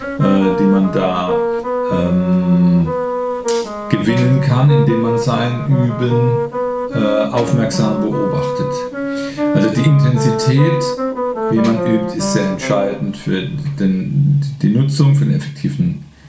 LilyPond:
\new Staff \with { instrumentName = "bassoon" } { \time 4/4 \tempo 4 = 148 cis'8 c'8 ais4 gis4 ais4 | b4 fis2 b4~ | b8 ais8 gis4 fis4 gis8 ais8 | b8 ais8 gis4 fis8 gis8 ais4 |
b4 cis'4 cis4 fis4 | b2 cis'4 d'4 | gis4 a4 b4 c'8 b8 | a8 g8 f4 g4 c4 | }